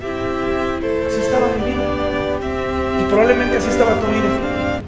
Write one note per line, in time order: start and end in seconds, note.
0.00 0.82 C4
0.00 1.61 E4
0.00 0.81 G4
0.00 0.80 E5
0.81 1.61 A3
0.81 1.58 A4
0.81 1.58 C5
1.58 2.41 B3
1.58 2.41 D4
1.58 4.78 G4
1.58 2.38 D5
2.41 3.21 C4
2.41 3.20 E5
3.20 4.00 B3
3.20 4.01 D4
3.20 3.60 G5
3.63 4.01 F5
4.01 4.81 C4
4.01 4.41 C4
4.01 4.41 E5
4.41 4.81 D4
4.41 4.81 F5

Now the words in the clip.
Así estaba mi vida. Y probablemente así estaba tu vida.